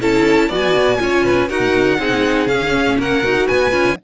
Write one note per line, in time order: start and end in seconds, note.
0.00 0.49 C#4
0.00 0.50 E4
0.00 0.48 A4
0.00 0.51 A5
0.48 0.98 B3
0.48 0.98 F#4
0.48 0.98 D5
0.55 1.49 G#5
0.98 1.49 C#4
0.98 1.48 F4
0.98 1.24 C#5
1.24 1.48 B4
1.48 1.98 D#4
1.48 1.98 F#4
1.48 1.98 A#4
1.48 2.47 F#5
1.98 2.47 C4
1.98 2.48 D#4
1.98 2.98 G#4
2.47 2.97 C#4
2.47 3.22 C#4
2.47 2.97 F5
2.98 3.23 A#3
2.98 3.47 A#4
2.98 3.47 F#5
3.22 3.49 D#4
3.22 3.70 F#4
3.47 3.72 B3
3.47 3.96 B4
3.47 3.96 G#5
3.70 3.96 C#4
3.70 3.95 F4